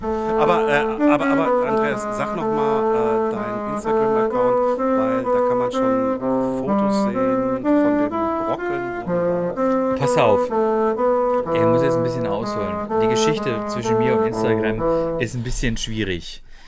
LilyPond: \new Staff \with { instrumentName = "bassoon" } { \time 4/4 \tempo 4 = 126 a2 d'8 cis'8 b8 a8 | gis4 a2 gis4 | a4 b4 c'4 b4 | c'4 c4 g4 c'4 |
d'4 e'4 f'4 f4 | c'4 b4 a4 b4 | e2 gis4 a4 | gis4 a4 a,4 e4 | }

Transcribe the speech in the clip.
Aber, äh, aber, aber Andreas, sag noch mal äh, deinen Instagram-Account, weil da kann man schon Fotos sehen von dem Brocken, wo du warst. Pass auf. Ich muss jetzt ein bisschen ausholen. Die Geschichte zwischen mir und Instagram ist ein bisschen schwierig.